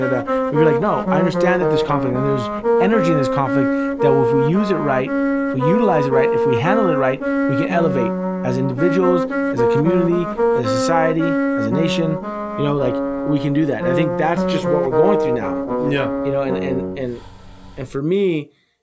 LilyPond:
\new Staff \with { instrumentName = "bassoon" } { \time 4/4 \tempo 4 = 113 cis'8 c'8 ais8 gis8 fis8 f8 dis8 cis8 | gis4 ais8 c'4 cis'4 ais8~ | ais8 gis4 cis'4 b4 ais8~ | ais8 c'4 cis'4 fis4.~ |
fis8 cis'8 c'8 cis'8 ais8 fis8 gis8 ais8 | c'4 cis'4 fis4 gis4 | cis2 f4 fis8 f8 | dis4 cis8 b,8 cis4 fis,4 | }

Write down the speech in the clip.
Da, da. But you're like, no, I understand that there's conflict, and there's energy in this conflict. That if we use it right, if we utilize it right, if we handle it right, we can elevate as individuals, as a community, as a society, as a nation. You know, like we can do that. And I think that's just what we're going through now. Yeah. You know and and and and for me